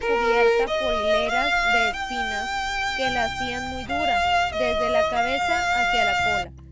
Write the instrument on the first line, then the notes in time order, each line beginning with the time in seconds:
violin
0.01 A#4
0.67 D#5
1.28 F5
1.93 G5
3.89 F5
4.52 D#5
5.16 F5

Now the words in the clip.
cubierta por hileras de espinas que la hacían muy dura, desde la cabeza hacia la cola.